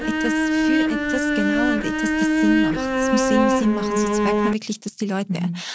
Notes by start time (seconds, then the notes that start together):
0.00 D#4
0.89 D4
1.81 D#4
2.75 C4
3.62 G#3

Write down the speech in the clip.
etwas für etwas genau und etwas, das Sinn macht. Das muss irgendwie Sinn machen, sonst merkt man wirklich, dass die Leute Mhm.